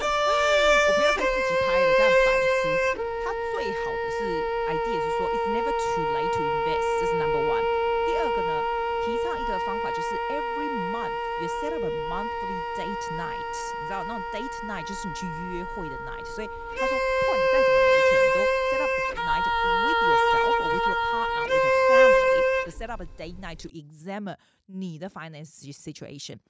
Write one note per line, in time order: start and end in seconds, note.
0.00 1.18 D5
1.19 2.95 C5
2.96 16.76 A#4
16.76 19.11 C5
19.16 21.48 A#4
21.48 22.65 C5